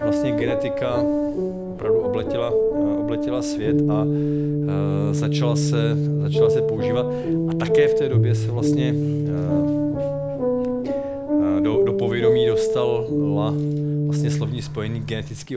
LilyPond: \new Staff \with { instrumentName = "tuba" } { \time 4/4 \tempo 4 = 133 d'4 cis'4 d'4 fis4 | a8 b8 cis'8 a8 d'2 | d1~ | d2 a4 b4 |
e4 a4 a,4 d4~ | d4 d'4 cis'4 b4 | cis'4 d'4 g4 a4~ | a4 d2. | }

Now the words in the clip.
vlastně genetika opravdu obletěla, eh, obletěla svět a uh, začala, se, začala se používat. A také v té době se vlastně uh, do, do povědomí dostala vlastně slovní spojení genetický